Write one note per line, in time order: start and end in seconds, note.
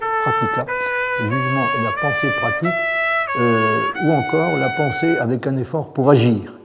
0.00 0.66 A4
0.67 1.30 B4
1.30 1.96 C#5
1.96 2.62 D5
2.63 3.27 E5
3.27 3.93 C#5
3.94 5.26 F#5